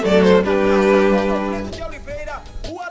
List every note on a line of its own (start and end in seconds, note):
0.00 0.42 F#3
0.00 0.41 A3
0.00 0.45 A4
0.00 0.22 D5
0.22 0.43 C5
0.42 1.66 G3
0.42 1.68 D4
0.42 1.69 G4
0.42 1.68 B4